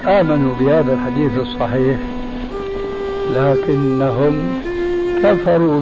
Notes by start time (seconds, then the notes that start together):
0.00 B3
2.50 G4
4.19 C4
4.63 F4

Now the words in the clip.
آمنوا بهذا الحديث الصحيح لكنهم كفروا